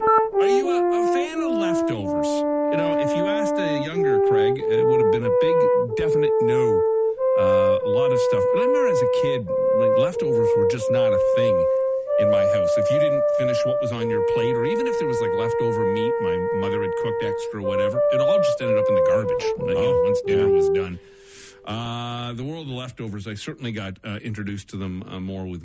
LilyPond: \new Staff \with { instrumentName = "horn" } { \time 4/4 \tempo 4 = 92 a'8 g'8 f'4 e'4 d'4~ | d'2 g'4 a'4 | b'4 a'2 c''4 | b'2~ b'8 c''4 ais'8~ |
ais'8 c''2 d''4.~ | d''4. ais'2~ ais'8~ | ais'2. c''8 d''8~ | d''8 c''4 b'16 a'16 b'4 g'4 | }